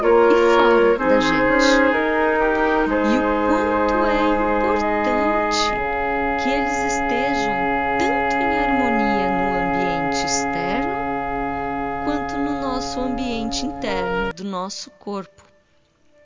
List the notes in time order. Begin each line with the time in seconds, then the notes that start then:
0.00 A#3 F4 A#4 C#5
0.96 C4 D#4 G#4 C5
1.48 C#4
1.91 D#4 A#4
2.39 G4
2.86 G#3 G#4 C5
4.79 D#5
5.69 C#3 C#4 F5
13.86 A#4